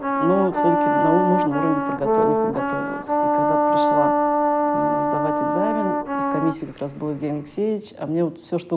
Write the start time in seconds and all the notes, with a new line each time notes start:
0.00 C#4
0.54 D4
1.49 C#4
2.03 A3
2.56 C#4
3.06 D4
6.05 C#4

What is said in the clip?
но все-таки на нужном уровне не, подготов, не подготовилась. И когда пришла сдавать экзамен, и в комиссии как раз был Евгений Алексеевич, а мне вот все что